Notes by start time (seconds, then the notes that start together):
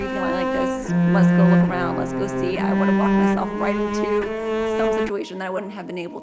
0.00 C4
0.88 F3
1.69 C3
2.57 G3
3.37 G#3
4.24 A3